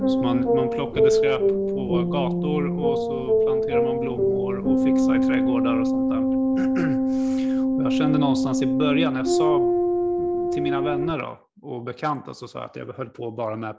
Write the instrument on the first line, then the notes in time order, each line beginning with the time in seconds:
tuba
0.00 C4
0.45 A#3
0.95 A3
1.38 G3
1.89 F3
2.81 A#3
3.26 A3
3.70 A#3
4.17 G3
4.64 C4
9.25 F4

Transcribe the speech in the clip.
Så man, man plockade skräp på gator och så planterade man blommor och fixade i trädgårdar och sånt där. Och jag kände någonstans i början, jag sa till mina vänner då, och bekanta så sa jag att jag höll på bara med